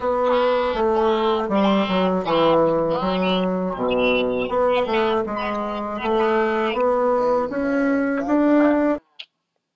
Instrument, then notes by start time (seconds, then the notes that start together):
bassoon
0.00 B3
0.74 A3
1.49 G3
1.88 F#3
2.25 E3
3.00 F#3
3.75 B2
4.48 B3
4.86 A3
5.25 G#3
6.02 A3
6.73 B3
7.49 C#4
8.26 D4